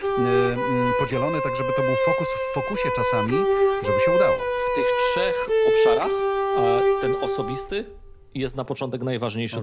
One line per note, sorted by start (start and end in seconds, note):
0.00 0.55 G4
0.55 1.09 B4
1.11 2.74 C5
2.74 3.28 B4
3.30 3.84 G4
3.84 4.38 C5
4.38 5.47 B4
5.47 6.01 A4
6.03 7.66 G4